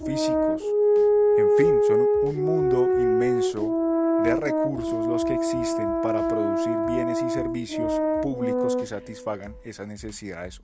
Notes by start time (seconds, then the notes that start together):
0.00 D#4
0.60 G#4
2.34 F#4
3.57 E4
4.42 D#4
4.73 E4
7.69 D#4
8.30 B3